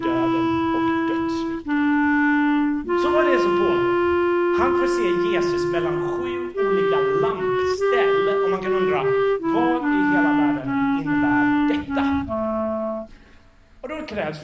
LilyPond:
\new Staff \with { instrumentName = "clarinet" } { \time 4/4 \tempo 4 = 147 e'1 | d'2. f'4~ | f'1~ | f'1 |
g'2 fis'4 g'4~ | g'4 fis'4 g'4 e'4 | d'2 cis'4 d'4~ | d'4 cis'4 a2 | }